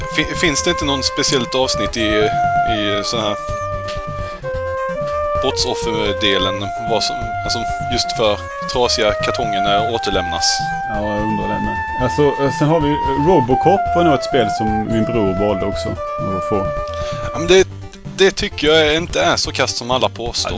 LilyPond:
\new Staff \with { instrumentName = "flute" } { \time 4/4 \tempo 4 = 109 c''2. d''8 dis''8 | f''4 dis''8 d''2~ d''8 | c''4 d''4 ais'4 c''4 | f''2. cis''4 |
dis''4 f''4 g''2 | a''2. ais''4 | a''8 g''8 f''8. e''16 f''8 g''8 e''4~ | e''4 d''2. | }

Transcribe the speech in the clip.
Fin, finns det inte någon speciellt avsnitt i, i så här brottsofferdelen vad som, alltså just för trasiga det återlämnas? Ja, jag undrar det med. Alltså, eh, sen har vi Robocop var nog ett spel som min bror valde också att få. Ja, men det, det tycker jag inte är så kast som alla Ja, påstår.